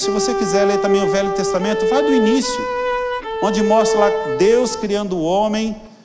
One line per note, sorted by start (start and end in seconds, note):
0.00 1.60 G4
1.60 2.41 A4
2.41 3.22 B4
3.23 4.85 A4